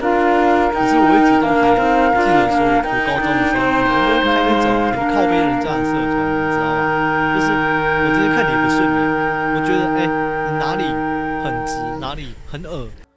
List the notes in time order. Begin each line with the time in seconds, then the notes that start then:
0.00 D4 F4 A#4 F5
0.72 D#4 G5
1.41 A#3 D4 F5
1.76 C4 D#4
2.14 D4 F4
2.47 A#3 D4
2.82 D#4 G5
3.19 D4
3.53 C4 C5
3.86 A#3
4.22 G#3 F5
4.94 A#3 D4 A#4
5.66 D#3 D#4 G5